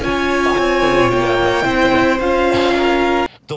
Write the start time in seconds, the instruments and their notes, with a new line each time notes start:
0.00 cello C#4, viola F4, violin C#5 G#5
0.57 cello C4
1.10 cello A#3, violin G5
1.63 cello C4, viola E4, violin C5
2.19 cello C#4, viola F4, violin F5
2.76 violin A#4